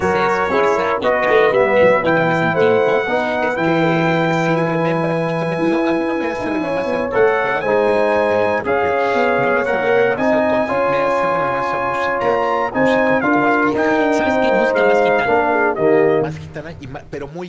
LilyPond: <<
  \new Staff \with { instrumentName = "trumpet" } { \time 4/4 \tempo 4 = 118 cis''2 dis''4 e''4 | g''4 fis''2 g''4~ | g''4 gis''2.~ | gis''2 fis''4 gis''4~ |
gis''4 f''2 fis''4 | gis''1 | ais''4 gis''4 f''4 g''4~ | g''4 f''2 dis''4 | }
  \new Staff \with { instrumentName = "horn" } { \time 4/4 ais'4 gis'8 ais'8 b'2~ | b'4 c''4 b'2~ | b'1~ | b'4 cis''2 c''4~ |
c''4 cis''2. | dis''4 cis''2.~ | cis''4 c''4 ais'2 | c''2 ais'8 gis'8 g'4 | }
  \new Staff \with { instrumentName = "trombone" } { \time 4/4 fis'4 e'4 fis'4 b4 | e'2 dis'4 e'4~ | e'1~ | e'2 a'4 dis'4~ |
dis'4 gis'2 ais'4 | dis'4 f'2.~ | f'4 dis'4 f'4 dis'4~ | dis'2 d'4 ais4 | }
  \new Staff \with { instrumentName = "tuba" } { \time 4/4 fis4 cis'4 b8 a8 g8 fis8 | e4 a4 b4 e4~ | e2. e'4~ | e'8 dis'8 cis'8 b8 a4 gis4~ |
gis4 cis'4 b4 ais4 | c'4 cis'2. | ais4 c'4 d'4 dis'8 d'8 | c'8 ais8 gis4 ais4 dis4 | }
>>